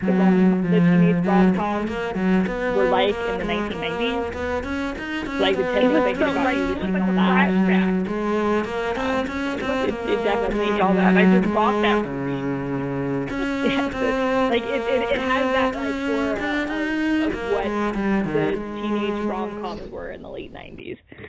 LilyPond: \new Staff \with { instrumentName = "cello" } { \time 4/4 \tempo 4 = 97 fis4 f4 fis8 gis8 ais8 fis8 | b4 ais8 gis8 ais4 b8 cis'8 | dis'8 cis'8 b4 cis'4 fis4~ | fis4 gis4 ais8 c'8 cis'8 c'8 |
ais4 gis8 fis4 gis4 cis8~ | cis4. cis'4 c'4 ais8~ | ais8 c'4 cis'4 d'8 dis'4 | ais8 gis8 g8 dis8 gis2 | }